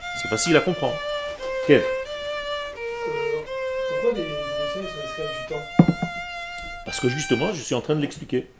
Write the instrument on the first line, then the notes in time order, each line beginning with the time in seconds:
violin
0.00 F5
0.68 D5
1.38 C5
2.05 D5
2.75 A#4
3.46 C5
4.15 D5
4.81 D#5
5.50 F5
6.86 G5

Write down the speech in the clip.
C'est facile à comprendre. Euh, pourquoi les Égyptiens sont esclaves du temps? Parce que justement, je suis en train de l'expliquer.